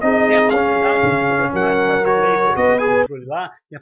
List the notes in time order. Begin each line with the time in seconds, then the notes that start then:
0.00 C4 D#4 G#4 D#5
0.50 C#4 F5
1.02 C#3
1.52 F#3 A#4 F#5
2.04 F#4 C#5
2.56 B3 B4 D#5
2.78 G#4 G#5